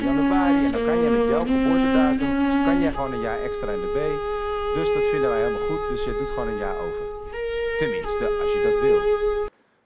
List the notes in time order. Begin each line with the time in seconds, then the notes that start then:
0.00 C#4
0.73 A#3
1.46 C4
2.19 C#4
2.94 G#4
7.33 A#4
8.04 G#4